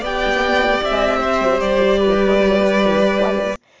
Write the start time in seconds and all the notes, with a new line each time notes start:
0.00 B3 G4 D5 G5
0.82 C4 E5
1.21 C5
1.60 G3 D5
1.98 B4